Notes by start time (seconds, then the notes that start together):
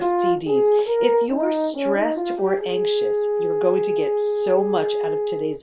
0.00 F4
0.45 G#4
0.86 A#4
1.30 D#4
1.73 C#4
1.95 D#4
2.16 F4
2.38 G4
2.58 G#4